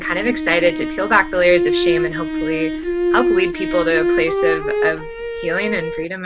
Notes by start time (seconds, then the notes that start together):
0.00 D#4
1.42 F4
2.10 D#4
2.82 F4
3.54 D#4
3.91 F4
4.26 G4
4.59 G#4
4.98 A#4